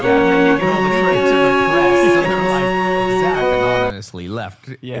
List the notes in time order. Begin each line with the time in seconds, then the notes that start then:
0.00 A#3 C#4 C#5 F#5
0.59 F#3 F#4 A#5
1.14 C#4 G#5
1.70 C#3 F4
2.23 F#3 F#4 A#5
3.34 B3 D#5 F#5